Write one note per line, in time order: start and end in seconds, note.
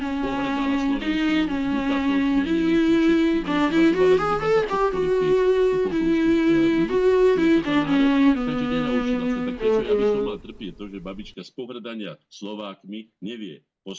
0.00 0.98 C#4
1.01 1.48 D#4
1.48 2.45 C#4
2.45 3.44 E4
3.46 3.71 D4
3.71 3.94 E4
3.94 4.18 F#4
4.18 4.40 G#4
4.40 4.65 A4
4.69 4.92 G4
4.92 5.90 F#4
5.91 6.89 E4
6.89 7.37 F#4
7.37 7.62 E4
7.65 7.86 D4
7.86 8.35 C#4
8.35 9.57 B3
9.60 9.84 A3
9.85 10.34 G#3